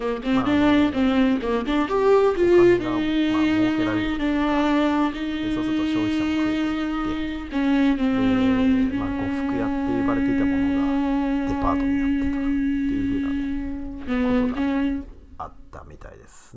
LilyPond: \new Staff \with { instrumentName = "viola" } { \time 4/4 \tempo 4 = 128 ais8 c'8 d'4 c'4 ais8 d'8 | g'4 f'4 dis'2~ | dis'4 d'2 dis'4~ | dis'1 |
cis'4 c'2 cis'4~ | cis'1~ | cis'1~ | cis'2 b4 cis'4 | }